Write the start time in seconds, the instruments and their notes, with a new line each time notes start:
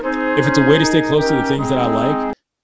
0.00 bassoon C4, clarinet D#4, oboe G#4, flute C5
0.39 bassoon C#4
0.80 bassoon D#4, flute A#4
1.17 bassoon D#3, clarinet C#4, oboe G4
1.56 bassoon G#3, clarinet C4, oboe D#4, flute G#4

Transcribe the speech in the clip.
if it's a way to stay close to the things that I like,